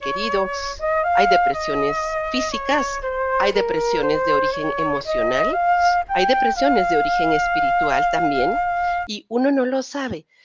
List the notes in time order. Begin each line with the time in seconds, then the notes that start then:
0.00 C#5
0.79 D#5
1.03 F5
1.52 D#5
2.51 C#5
3.02 C5
3.53 A#4
4.02 C5
4.51 C#5
5.05 D#5
5.52 F5
6.08 G5
6.55 F5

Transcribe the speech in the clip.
querido, hay depresiones físicas, hay depresiones de origen emocional, hay depresiones de origen espiritual también, y uno no lo sabe.